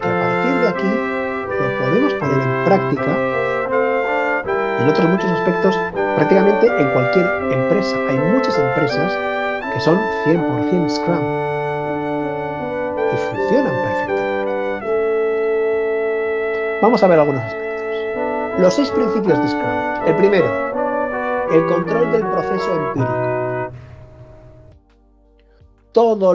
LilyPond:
<<
  \new Staff \with { instrumentName = "trumpet" } { \time 4/4 \tempo 4 = 81 f''4 e''4 d''4 c''4 | e''4 f''4 g''4 a''4 | g''4 f''4 e''4. f''8 | g''4 a''4 fis''2~ |
fis''4. g''8 a''4 g''8 fis''8 | e''1~ | e''2 fis''4 e''4 | d''4 cis''8 d''16 e''16 cis''4 b'4 | }
  \new Staff \with { instrumentName = "horn" } { \time 4/4 c''2 b'4 g'4 | c''2 ais'4 a'4 | b'8 cis''8 d''4 c''2 | d''4 a'2.~ |
a'4 b'4 c''4 b'4 | a'1~ | a'2. b'8 cis''8~ | cis''8 b'4 ais'16 gis'16 ais'4 fis'4 | }
  \new Staff \with { instrumentName = "trombone" } { \time 4/4 a'4 g'2 e'4 | g'4 c'8 d'8 e'2 | d'4 g'2 a'4 | g'4 e'4 d'2~ |
d'1 | cis'1~ | cis'8 d'8 e'8 cis'8 d'4. cis'8 | d'8 fis'8 g'8 cis'8 fis'8 e'8 dis'4 | }
  \new Staff \with { instrumentName = "tuba" } { \time 4/4 f4 c'4 g4 c4 | c'8 ais8 a4 g4 f4 | g8 a8 b4 c'4 b8 a8 | b4 cis'4 d'4 d4 |
d'8 cis'8 b8 a8 g8 fis8 g4 | a1~ | a8 b8 cis'8 a8 d'8 b8 gis8 ais8 | b4 e4 fis4 b,4 | }
>>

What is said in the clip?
que a partir de aquí lo podemos poner en práctica en otros muchos aspectos prácticamente en cualquier empresa. Hay muchas empresas que son 100% Scrum y funcionan perfectamente. Vamos a ver algunos aspectos. Los seis principios de Scrum. El primero, el control del proceso empírico. Todo